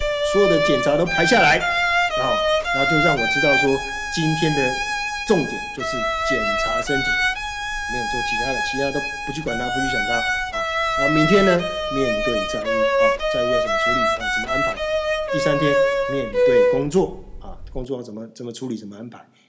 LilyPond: \new Staff \with { instrumentName = "violin" } { \time 4/4 \tempo 4 = 114 d''2 g''4 f''4 | dis''4 f''4 g''4 gis''4~ | gis''2. e''4~ | e''4 fis''4 gis''2~ |
gis''2 fis''2 | e''2 dis''2 | cis''4 dis''4 e''4 fis''8 e''8 | dis''4 cis''2 b'4 | }